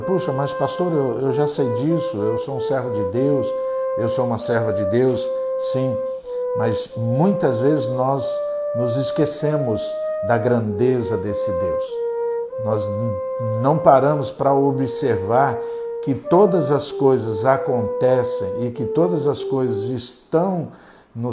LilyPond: \new Staff \with { instrumentName = "horn" } { \time 4/4 \tempo 4 = 96 c''2 a'8 b'8 c''8 b'8 | a'8 b'8 c''2 d''4 | c''2 b'4 c''4~ | c''4 d''2 dis''4~ |
dis''4 gis'8 ais'8 c''4 ais'4 | c''2. ais'4~ | ais'2 d''4 g'8 a'8 | b'2 a'4 g'4 | }